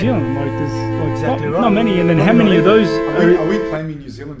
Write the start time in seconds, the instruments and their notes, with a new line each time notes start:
0.00 tuba A2, cello C4, viola E4, flute A4
1.50 tuba E3, cello E4, viola G#4, flute B4
2.27 tuba A3, viola A4, flute C5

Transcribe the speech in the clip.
Zealand. Like there's like Exactly not, right. not many. And then how many not of those are are, we, are we claiming New Zealand